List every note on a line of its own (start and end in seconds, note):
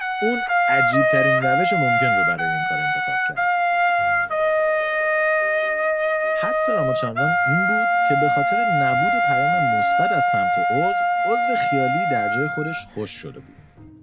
0.00 0.48 F#5
0.48 0.93 F5
0.93 1.40 D#5
1.41 2.36 F5
2.37 3.32 F#5
3.35 4.29 F5
4.29 7.14 D#5
7.14 12.86 F5